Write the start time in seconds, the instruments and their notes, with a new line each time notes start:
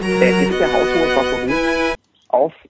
0.00 cello F#3, viola F#4, violin A#4 A#5
0.50 cello B3, violin D#5 F#5
1.47 cello E4, viola E4, violin B4 G#5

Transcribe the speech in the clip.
Er ist der haushohe Favorit auf